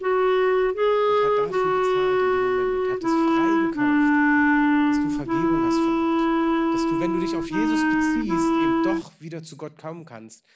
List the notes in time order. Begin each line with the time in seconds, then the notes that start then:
0.00 F#4
0.74 G#4
1.49 F#4
3.00 E4
3.73 D4
5.25 E4
7.48 D#4
8.26 E4